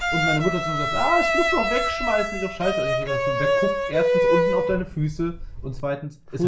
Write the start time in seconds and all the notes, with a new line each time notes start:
0.00 F5
0.40 E5
2.60 D#5
3.06 C#5
3.92 B4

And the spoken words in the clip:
Und meine Mutter hat so gesagt, ah, ich muss doch wegschmeißen, die doch scheiße. Und ich habe gesagt, so, wer guckt erstens unten auf deine Füße und zweitens ist